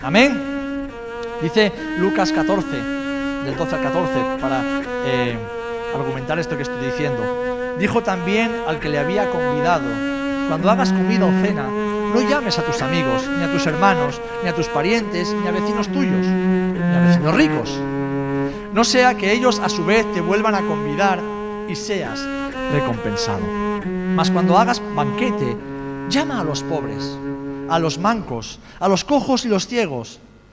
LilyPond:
\new Staff \with { instrumentName = "cello" } { \time 4/4 \tempo 4 = 68 cis'4 ais4 dis'4 cis'4 | c'4 cis'8 b8 ais4 b4~ | b4 ais4 b4 cis'4 | fis4 gis4 ais8 c'8 cis'8 b8 |
ais4 gis4 fis4 f8 dis8 | cis4 gis2.~ | gis4 cis'8 c'8 ais8 gis8 fis4 | gis4 cis2. | }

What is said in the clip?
Amén. Dice Lucas 14, del 12 al 14, para eh, argumentar esto que estoy diciendo. Dijo también al que le había convidado, cuando hagas comida o cena, no llames a tus amigos, ni a tus hermanos, ni a tus parientes, ni a vecinos tuyos, ni a vecinos ricos. No sea que ellos a su vez te vuelvan a convidar y seas recompensado. Mas cuando hagas banquete, llama a los pobres, a los mancos, a los cojos y los ciegos,